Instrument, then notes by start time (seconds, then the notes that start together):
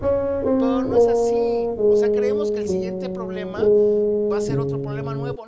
tuba
0.01 C#4
0.44 C4
0.91 A#3
1.77 G#3
2.66 F#3
3.59 G#3
4.48 C#3